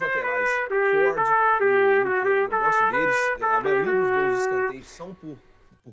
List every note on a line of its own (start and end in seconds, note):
0.00 0.23 C5
0.23 0.68 B4
0.70 1.15 G4
1.16 1.60 A4
1.60 2.04 G4
2.04 2.25 F#4
2.25 2.47 G4
2.51 2.92 A4
2.92 3.37 B4
3.41 3.64 A4
3.64 3.86 G4
3.86 4.76 F#4